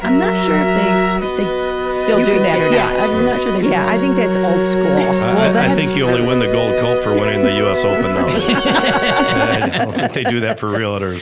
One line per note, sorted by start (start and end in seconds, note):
0.00 1.21 F#3
0.00 9.60 F#4
0.00 1.20 A#4
0.00 1.21 E5
1.20 3.64 B3
1.20 3.60 B4
1.20 3.61 D#5
3.62 6.04 F#3
3.62 6.01 A#4
3.62 6.01 C#5
6.01 8.40 B3
6.01 8.39 B4
6.01 7.21 D#5
7.23 8.40 E5
8.39 9.60 A#3
8.39 9.59 C#5
8.39 9.60 F#5